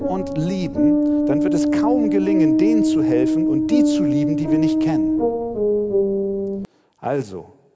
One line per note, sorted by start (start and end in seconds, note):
0.00 0.74 C#4
0.74 2.21 D4
2.21 3.68 D#4
3.68 4.42 D4
4.44 5.18 D#4
5.19 5.54 A#3
5.54 5.89 G#3
5.89 6.63 G3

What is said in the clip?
und lieben, dann wird es kaum gelingen, denen zu helfen und die zu lieben, die wir nicht kennen. Also,